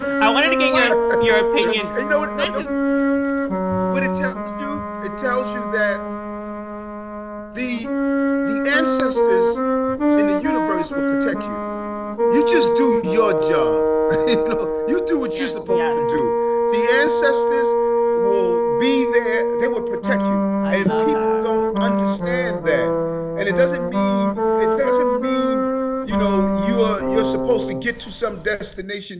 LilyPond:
\new Staff \with { instrumentName = "bassoon" } { \time 4/4 \tempo 4 = 69 cis'8 c'8 ais4 gis4 cis'4 | fis4 gis2.~ | gis4 cis'4 c'8 ais8 c'8 d'8 | dis'8 cis'8 gis4 ais4 dis4~ |
dis2 ais2~ | ais2. g4 | a4 g8 f8 e4 f8 g8 | a8 b8 c'4 g4 c4 | }